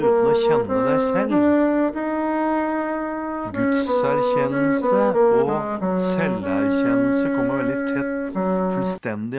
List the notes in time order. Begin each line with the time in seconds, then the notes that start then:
0.00 A#3
0.68 C4
1.28 D4
1.94 D#4
3.53 C#4
3.85 B3
4.49 C#4
4.81 B3
5.13 A#3
5.46 G#3
5.80 F#3
6.40 C#4
8.34 F#3